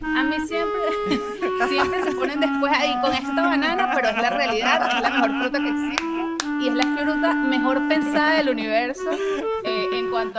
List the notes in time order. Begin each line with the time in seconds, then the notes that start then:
0.01 D#4
0.48 G#4
1.37 F#4
2.32 C#4
2.76 B3
3.20 C#4
3.65 B3
4.15 A#3
4.59 B3
5.04 C#4
5.48 D4
5.97 E4
6.40 D4
8.95 F#4
9.16 G4
9.40 A4
9.62 F#4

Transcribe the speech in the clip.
a mí siempre, siempre se ponen después ahí con esta banana, pero es la realidad, es la mejor fruta que existe y es la fruta mejor pensada del universo eh, en cuanto